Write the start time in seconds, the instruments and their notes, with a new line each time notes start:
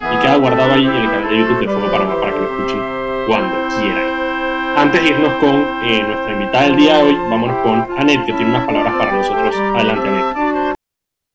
0.00 bassoon E3, clarinet B3, oboe G#4, flute E5
0.39 bassoon A3, clarinet C4, oboe A4
0.61 bassoon B3, clarinet D4
0.81 bassoon C4, clarinet E4, oboe G4
1.03 bassoon B3
1.22 bassoon A3, oboe A4, flute C5
1.42 clarinet F#4
1.65 bassoon G3, clarinet G4, oboe B4, flute D5
1.84 bassoon F3
2.05 bassoon E3, oboe C5, flute E5
2.29 bassoon D3
2.47 bassoon C3
3.30 bassoon C4, clarinet E4, flute G5
6.59 bassoon F3, clarinet F4, flute A5
7.44 bassoon E4, clarinet G4, flute G5
7.84 clarinet F4, bassoon F4, flute A5
8.27 bassoon C#4, clarinet E4, oboe E5
8.67 bassoon D4, clarinet F4, oboe D5
8.91 bassoon C4
9.08 bassoon B3, clarinet G4, flute G5
9.31 bassoon A3, oboe C5
9.49 bassoon G3, oboe D5, flute A#5
9.75 oboe B4
9.93 bassoon C4, oboe E5, flute A5
10.34 bassoon D4, clarinet F#4, oboe D5
10.53 oboe C5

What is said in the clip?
y queda guardado ahí en el canal de YouTube de Foco Panamá para que lo escuchen cuando quieran. Antes de irnos con eh, nuestra invitada del día de hoy, vámonos con Anet, que tiene unas palabras para nosotros. Adelante, Anet.